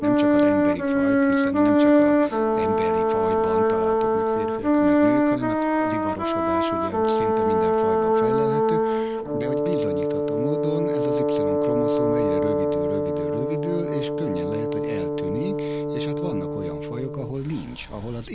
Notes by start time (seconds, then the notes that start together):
0.00 D4
0.77 C#4
1.52 D4
2.30 A3
4.61 D4
5.40 D#4
6.17 E4
6.91 A3
9.24 D3